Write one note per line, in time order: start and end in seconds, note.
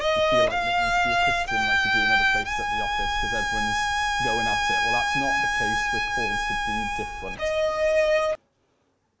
0.00 0.49 D#5
0.50 1.46 F5
1.46 2.45 G5
2.45 7.36 G#5
7.39 8.35 D#5